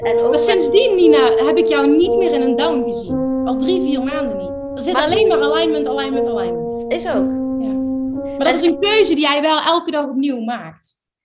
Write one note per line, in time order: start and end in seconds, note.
0.00 1.00 A#3
1.00 2.02 A3
2.04 3.06 A#3
3.08 4.07 C4
4.07 5.09 C#4
5.09 6.11 A3
6.11 7.12 A#3
7.12 8.14 C4
8.14 9.15 C#4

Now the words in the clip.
En ook maar sindsdien, Nina, heb ik jou niet meer in een down gezien. Al drie, vier maanden niet. Er zit alleen maar alignment, alignment, alignment. Is ook. Ja. Maar dat is een keuze die jij wel elke dag opnieuw maakt.